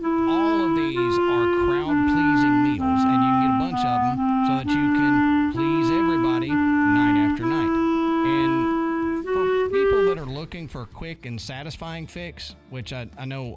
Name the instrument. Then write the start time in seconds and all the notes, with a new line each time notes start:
clarinet
0.00 E4
0.93 F4
1.84 D4
2.77 C4
3.68 B3
4.15 C4
4.64 D4
5.53 E4
6.46 D4
7.38 E4
9.23 F#4
9.70 G4